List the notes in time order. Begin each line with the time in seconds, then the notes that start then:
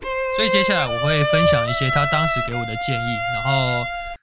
0.03 C5
0.86 D5
1.67 E5
2.52 F5